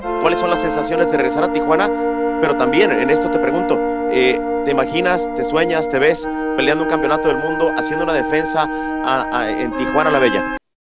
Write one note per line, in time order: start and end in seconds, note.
0.00 0.89 A3
0.00 0.45 F4
0.00 0.88 C5
0.00 6.19 F5
0.45 0.89 D#4
0.88 6.19 A#3
0.88 6.19 D4
0.88 9.70 A#4
6.19 8.85 D#3
6.19 10.57 D#4
6.19 9.70 G5
8.85 9.72 D#4
9.70 10.57 C4
9.70 10.57 C5
9.70 10.57 G#5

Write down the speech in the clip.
¿Cuáles son las sensaciones de regresar a Tijuana? Pero también en esto te pregunto, eh, ¿te imaginas, te sueñas, te ves peleando un campeonato del mundo, haciendo una defensa en Tijuana la Bella?